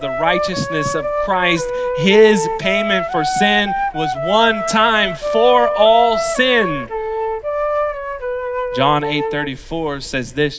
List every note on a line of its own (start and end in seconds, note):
0.00 0.24 E5
0.24 0.50 D5
0.51 1.02 C#5
1.02 1.28 D5
1.30 1.55 C#5
1.55 2.08 B4
2.08 2.60 A4
2.61 3.08 E5
3.08 3.60 F#5
3.65 3.91 G5
3.93 4.14 F#5
4.14 5.18 E5
5.21 5.85 D5
5.85 6.34 E5
6.34 6.86 C#5
6.89 7.41 A4
7.43 7.93 D5
7.93 8.19 C#5
8.19 8.98 B4
9.00 9.52 A4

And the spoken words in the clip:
the righteousness of Christ, his payment for sin was one time for all sin. John 8:34 says this